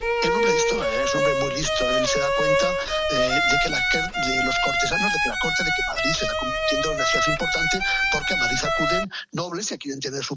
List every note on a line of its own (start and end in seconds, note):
0.00 0.80 A#4
0.80 1.63 C#5
1.64 2.04 D#5
2.04 2.87 C#5
2.87 3.28 D#5
3.28 3.68 F5
3.68 4.09 F#5
4.13 4.91 F5
4.91 5.31 G#5
5.31 5.93 F#5
5.96 6.16 E5
6.17 6.97 D#5
6.97 7.38 E5
7.39 7.79 F#5
7.79 8.20 G5
8.20 8.61 F#5
8.64 9.04 E5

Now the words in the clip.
Es un hombre listo, ¿eh? es un hombre muy listo. Él se da cuenta eh, de que la, de los cortesanos, de que la corte, de que Madrid se está convirtiendo en una ciudad importante, porque a Madrid acuden nobles que quieren tener su